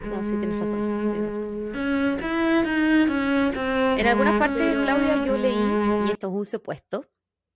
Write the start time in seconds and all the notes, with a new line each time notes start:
0.03 G#3
1.74 C#4
2.21 E4
2.64 D#4
3.08 C#4
3.55 C4
4.00 G#3
4.42 C#4
5.27 G#3